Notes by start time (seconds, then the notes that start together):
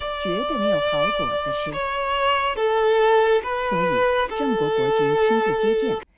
0.00 D5
1.72 C#5
2.56 A4
3.43 B4
4.29 A4